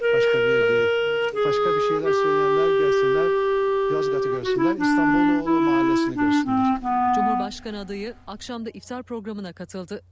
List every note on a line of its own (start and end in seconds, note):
0.00 1.33 A#4
1.33 2.01 G#4
2.02 4.41 G4
4.42 4.57 F#4
4.57 4.74 E4
4.77 5.42 D4
5.42 6.11 E4
6.14 6.43 D4
6.43 6.77 C4
6.81 7.49 B3